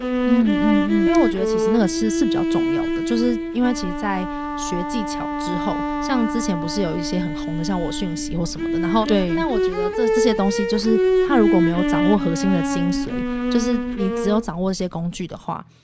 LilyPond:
\new Staff \with { instrumentName = "viola" } { \time 4/4 \tempo 4 = 133 b4 d'4 e'4 a4 | e'1 | d'1~ | d'1~ |
d'2. e'4 | d'8 e'8 fis'8 gis'8 a'4 ais'4 | fis'4 e'4 d'4 cis'4~ | cis'4 b2 ais4 | }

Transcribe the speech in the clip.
嗯嗯嗯，因为我觉得其实那个其实是比较重要的，就是因为其实，在学技巧之后，像之前不是有一些很红的，像我讯息或什么的，然后对，但我觉得这这些东西，就是他如果没有掌握核心的精髓，就是你只有掌握一些工具的话，